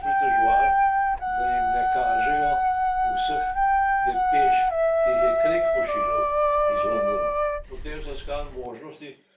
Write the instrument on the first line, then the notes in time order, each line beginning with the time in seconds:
flute
0.00 G5
1.19 F#5
3.54 G5
4.11 F#5
4.70 E5
5.86 D5